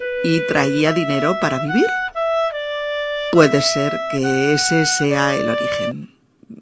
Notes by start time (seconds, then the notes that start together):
0.00 B4
0.84 E5
1.67 F#5
2.14 E5
2.52 D5
3.34 E5
4.22 F#5
5.08 D5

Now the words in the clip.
y traía dinero para vivir. Puede ser que ese sea el origen.